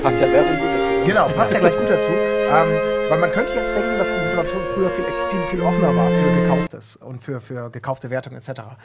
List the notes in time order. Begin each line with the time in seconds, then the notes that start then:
0.00 C#4 F4 G#4 F5
0.57 G4 A#4
1.11 G#3 G#4 C5 D#5
3.33 A3 F4 F5
4.45 A#3 C#5
5.00 A#4
5.55 F3 A4 C5
6.12 D#4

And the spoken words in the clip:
Passt ja Werbung gut dazu. Ja. Genau, passt ja gleich gut dazu. Ähm, weil man könnte jetzt denken, dass die Situation früher viel, viel, viel offener war für Gekauftes und für, für gekaufte Wertung etc.